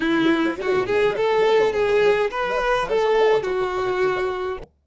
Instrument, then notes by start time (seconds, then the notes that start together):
violin
0.00 E4
0.61 F#4
0.86 G#4
1.16 A4
1.72 G#4
2.31 B4
2.88 A4
3.42 F#4